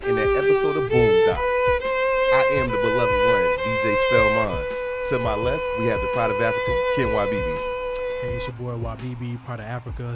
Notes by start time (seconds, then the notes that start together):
0.02 G4
0.89 A4
1.35 B4
1.80 C5
2.67 B4
3.57 C5
4.48 B4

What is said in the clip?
in that episode of Boondocks. I am the beloved one, DJ Spellman. To my left, we have the Pride of Africa, Ken Wabibi. Hey, it's your boy Wabibi, pride of Africa.